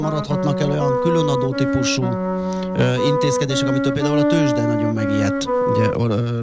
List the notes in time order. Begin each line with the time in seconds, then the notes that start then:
0.00 G#3
0.29 F#3
0.77 B3
1.49 C#4
2.00 F#3
2.94 B3
3.48 C#4
3.98 D4
4.94 C#4
5.44 B3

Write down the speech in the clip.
maradhatnak el olyan különadó típusú intézkedések, amitől például a tőzsde nagyon megijedt, ugye a